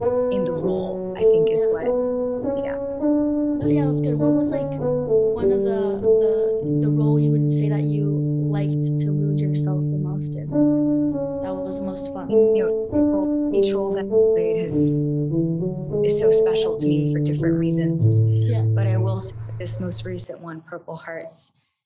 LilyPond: \new Staff \with { instrumentName = "tuba" } { \time 4/4 \tempo 4 = 100 b4 fis4 a4 b4 | cis'4 d'4 d4 d'8 cis'8 | b8 a8 g4 a4 d4~ | d1~ |
d4. d'4 cis'4.~ | cis'8 a4 d'4 g4 a8~ | a8 d4 e8 fis8 gis8 a4 | d4 e4 a,2 | }